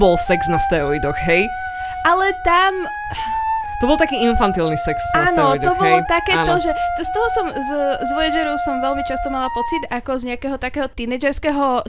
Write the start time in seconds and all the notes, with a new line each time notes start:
0.00 F5
0.25 G5
0.74 F#5
2.65 G#5
3.15 A5
3.62 G#5
4.09 F#5
4.61 F5
5.56 F#5
6.04 G#5
6.51 F5
7.01 F#5
7.51 G#5
7.76 F#5
7.97 F5
9.40 A#5